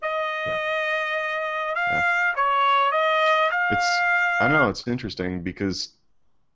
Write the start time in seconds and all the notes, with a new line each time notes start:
0.02 D#5
1.75 F5
2.35 C#5
2.91 D#5
3.51 F5